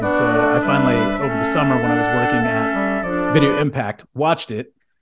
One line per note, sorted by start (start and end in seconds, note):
0.00 0.29 B3
0.00 1.22 D4
0.00 0.61 F#4
0.00 0.61 D5
0.29 0.60 A3
0.61 1.19 G3
0.61 1.20 B4
0.61 1.82 E5
1.19 1.79 A3
1.19 1.81 C#4
1.19 3.32 A4
1.81 2.42 D4
1.81 2.43 D4
1.81 2.42 F#5
2.42 2.73 A3
2.42 3.04 C#4
2.42 3.02 E5
2.73 3.02 G3
3.02 3.62 F3
3.02 3.63 D4
3.02 3.63 D5
3.34 3.63 B4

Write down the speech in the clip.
And so I finally, over the summer, when I was working at Video Impact, watched it.